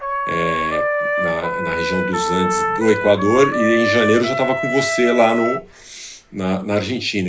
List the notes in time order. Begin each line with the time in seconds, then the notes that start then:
0.00 C#5
0.70 D5
1.42 B4
2.12 A4
2.80 B4
3.17 C#5
3.51 D5
4.23 E5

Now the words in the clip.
é, na, na região dos Andes do Equador e em janeiro já estava com você lá no, na, na Argentina.